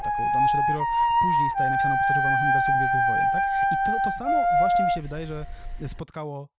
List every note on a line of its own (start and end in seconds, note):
0.00 0.77 G#5
0.78 1.53 A#5
1.53 4.22 G5
4.22 4.99 F5